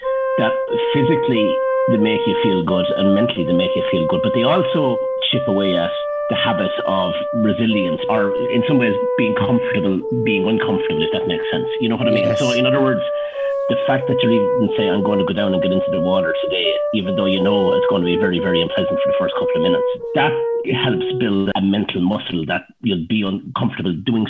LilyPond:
\new Staff \with { instrumentName = "horn" } { \time 4/4 \tempo 4 = 90 c''4 ais'4 c''4 ais'4 | d''4 c''2. | d''2.~ d''8 c''8 | b'2. a'4~ |
a'2 d''2 | cis''4 b'4 a'8 b'8 cis''4~ | cis''4 d''8 cis''8 b'4 a'8 b'8 | cis''4 b'4 ais'4 fis'4 | }